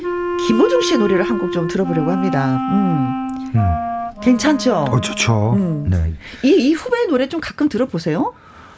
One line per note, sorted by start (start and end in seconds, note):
0.00 1.76 F4
1.80 3.52 C4
3.52 4.11 A#3
4.12 5.89 G#3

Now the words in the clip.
김호중 씨의 노래를 한 곡 좀 들어보려고 합니다. 음 음. 괜찮죠? 어, 좋죠. 음. 네. 이, 이 후배의 노래 좀 가끔 들어보세요.